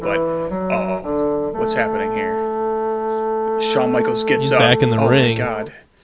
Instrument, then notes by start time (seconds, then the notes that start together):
bassoon
0.00 E3
0.49 F#3
1.02 D3
1.52 A3